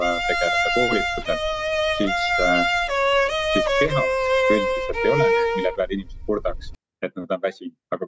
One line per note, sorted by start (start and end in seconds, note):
0.00 1.22 F5
1.25 2.06 D#5
2.06 2.88 F5
2.88 3.29 C#5
3.29 3.67 D#5
3.67 3.87 C#5
3.89 4.91 C5
4.93 5.75 A#4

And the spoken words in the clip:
tegeleda koolitusel, siis, siis kehad üldiselt ei ole need, mille peale inimesed kurdaks et nad on väsinud, aga